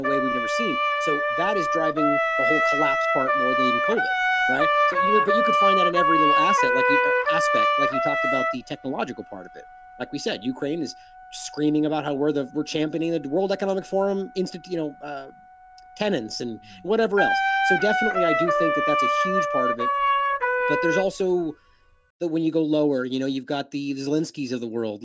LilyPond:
\new Staff \with { instrumentName = "trumpet" } { \time 4/4 \tempo 4 = 91 d''2. e''4~ | e''4 d''4 fis''4 d''8 cis''8 | d''4 cis''4 b'4 d''4 | e''4 fis''2.~ |
fis''1~ | fis''1~ | fis''2 g''4 fis''8 e''8 | d''2 cis''4 b'4 | }